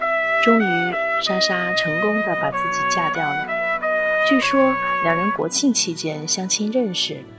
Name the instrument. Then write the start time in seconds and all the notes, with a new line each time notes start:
trumpet
0.00 E5
0.59 F#5
0.91 E5
1.26 D#5
2.52 C#5
3.14 F#5
3.47 E5
3.81 D#5
4.41 C#5